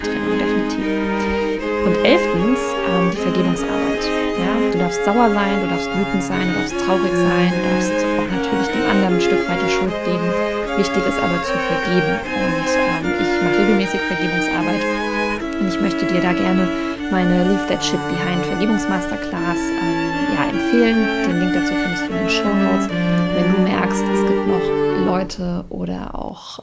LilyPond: <<
  \new Staff \with { instrumentName = "violin" } { \time 4/4 \tempo 4 = 76 gis'4 ais'4 c''4 cis''4 | dis''2 f''2 | fis''8 gis''2 fis''4 f''8~ | f''8 dis''4 f''4 g''4 gis''8~ |
gis''8 f''4 g''4 gis''4 e''8~ | e''4. fis''2~ fis''8~ | fis''8 a''4. g''4 fis''4 | e''4 d''4 ais'4 a'4 | }
  \new Staff \with { instrumentName = "violin" } { \time 4/4 dis'2 gis'4. g'8 | gis'1~ | gis'8 cis''4 c''4 ais'4 gis'8 | ais'8 c''4 cis''2 c''8~ |
c''8 ais'2 c''8 b'8 a'8~ | a'1~ | a'1~ | a'2~ a'8 g'4 fis'8 | }
  \new Staff \with { instrumentName = "viola" } { \time 4/4 c'4 dis'2 cis'4 | c'8 cis'8 dis'8 c'8 cis'2 | dis'8 f'4 dis'4 cis'8 dis'8 f'8 | fis'8 gis'2 ais'4 dis'8~ |
dis'8 f'4 dis'2 e'8~ | e'4. d'2~ d'8~ | d'8 e'4 d'8 e'8 cis'8 d'4 | cis'4 d'2. | }
  \new Staff \with { instrumentName = "cello" } { \time 4/4 gis4 g4 gis4 ais4 | gis8 ais8 c'8 gis8 cis'4. cis8~ | cis8 cis'8 f8 fis8 gis8 ais8 c'8 cis'8~ | cis'8 gis4 cis'4 c'8 ais8 c'8~ |
c'8 d'4 dis'4 gis4 cis'8~ | cis'4. d'4 d4 d'8~ | d'8 cis'2 a8 d'4 | a8 g8 f8 fis8 g4 d4 | }
>>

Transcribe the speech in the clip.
Trennung, definitiv. Und elftens ähm, die Vergebungsarbeit. Ja, du darfst sauer sein, du darfst wütend sein, du darfst traurig sein, du darfst auch natürlich dem anderen ein Stück weit die Schuld geben. Wichtig ist aber zu vergeben. Und ähm, ich mache regelmäßig Vergebungsarbeit. Und ich möchte dir da gerne meine Leave That Shit Behind Vergebungsmasterclass ähm, ja, empfehlen. Den Link dazu findest du in den Show Notes. Wenn du merkst, es gibt noch Leute oder auch,